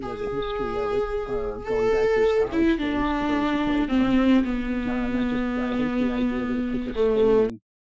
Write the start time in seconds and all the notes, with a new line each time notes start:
0.02 G#4
1.65 A4
2.52 E4
2.78 D4
3.88 C4
4.44 B3
6.95 A3